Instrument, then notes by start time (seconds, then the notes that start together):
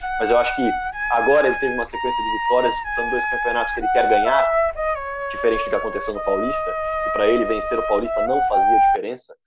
flute
0.01 F#5
0.92 G#5
1.92 A#5
2.83 G#5
3.80 F#5
4.24 E5
4.75 D#5
4.95 C#5
6.13 D#5
8.03 E5
8.27 F#5
8.51 G5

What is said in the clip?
mas eu acho que agora ele teve uma sequência de vitórias disputando dois campeonatos que ele quer ganhar, diferente do que aconteceu no Paulista, e para ele vencer o Paulista não fazia diferença,